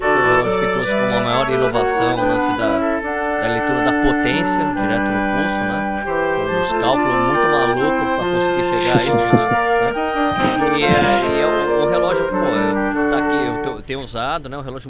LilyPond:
<<
  \new Staff \with { instrumentName = "flute" } { \time 4/4 \tempo 4 = 139 d''2 e''2 | fis''4 g''8 fis''8 e''4 fis''4~ | fis''2 a''4 g''4~ | g''2. a''4~ |
a''4 g''2 a''4~ | a''4 f''2 g''4~ | g''4 f''4 dis''4 d''4 | c''4 ais'4 a'2 | }
  \new Staff \with { instrumentName = "oboe" } { \time 4/4 a'4 d''2 cis''8 b'8 | cis''4 b'4. a'4.~ | a'2. b'4~ | b'2 c''2 |
d''2 c''2~ | c''4 d''2 dis''4~ | dis''8 d''8 c''8 ais'8 c''4. ais'8~ | ais'8 a'4 g'8 fis'2 | }
  \new Staff \with { instrumentName = "clarinet" } { \time 4/4 fis'4 a'4 b'4 a'8 g'8 | fis'8 e'8 d'4 e'4 d'4~ | d'1~ | d'2 g'4. f'16 e'16 |
f'2 e'4 f'4~ | f'2 ais'2 | dis'4 f'2. | g'8 d'2.~ d'8 | }
  \new Staff \with { instrumentName = "bassoon" } { \time 4/4 d8 e8 fis4 g4 a4 | ais4 b4 cis'4 d'4~ | d'2 fis4 g4~ | g2 e4 f8 a8 |
d'8 c'8 ais4 c'4 f4~ | f4 ais8 a8 ais4 dis'8 d'8 | c'8 ais8 a8 g8 a4 ais4 | e8 fis8 g4 d2 | }
>>